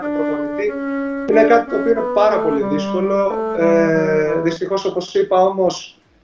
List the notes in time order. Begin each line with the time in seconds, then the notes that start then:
0.00 D4
0.66 C#4
1.30 D4
1.67 C#4
1.94 B3
2.27 A3
2.59 G3
3.28 A3
3.59 G3
3.92 F#3
4.25 E3